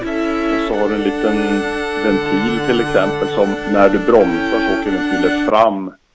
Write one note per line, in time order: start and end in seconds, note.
0.00 0.72 C#4
0.00 0.69 E4
0.00 5.50 A4
0.00 0.72 E5
0.70 4.15 D4
0.70 2.10 D4
0.70 4.17 F#5
2.10 3.46 D3
3.46 4.15 D4
4.16 4.83 C#4
4.16 4.85 E4
4.16 4.86 G5
4.83 5.50 D4
4.83 5.50 F#5